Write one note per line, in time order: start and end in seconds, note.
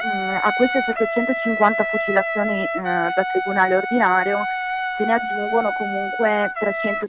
0.00 0.94 F#5
0.95 2.83 E5
2.84 6.55 F#5
6.55 7.02 E5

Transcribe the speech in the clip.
mh, a queste 750 fucilazioni eh, da tribunale ordinario se ne aggiungono comunque 300